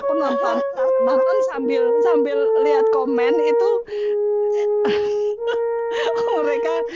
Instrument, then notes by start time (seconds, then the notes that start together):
horn
0.00 C#5
0.76 C5
1.54 A#4
2.29 A4
3.05 A#4
3.88 G#4
5.37 A#4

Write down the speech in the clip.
aku nonton nonton sambil sambil lihat komen itu mereka